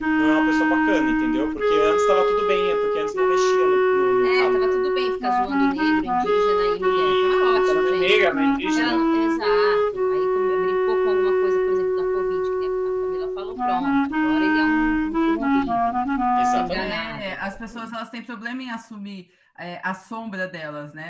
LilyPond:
\new Staff \with { instrumentName = "clarinet" } { \time 4/4 \tempo 4 = 115 dis'2. gis'4~ | gis'2 fis'2~ | fis'2 b8 cis'8 dis'8 b8 | gis'4 fis'2. |
cis'8 dis'8 e'4 gis'4 fis'4~ | fis'1~ | fis'2 b8 cis'8 dis'4~ | dis'4 e'8 cis'8 ais8 b16 cis'16 b4 | }